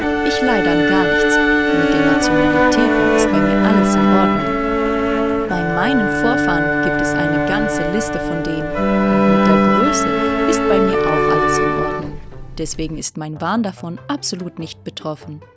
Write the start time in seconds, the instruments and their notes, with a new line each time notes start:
0.00 cello D4, violin A4, oboe F#5
1.66 cello C#4
2.21 cello B3, violin B4
2.74 cello A3
3.29 cello G3, oboe E5
4.37 cello A3 C#4, violin A4
5.48 cello D3 D4, oboe F#5
8.74 cello G3, violin B4, oboe E5
9.84 cello A3 C#4, violin A4
10.91 cello D3 F#4, oboe D5